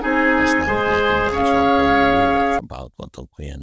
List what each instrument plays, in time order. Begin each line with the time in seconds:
0.00 bassoon C4, clarinet D#4, oboe G#4, flute G#5
0.67 bassoon G#3, clarinet G#4, oboe C5
1.31 bassoon C#4, oboe C#5, flute F5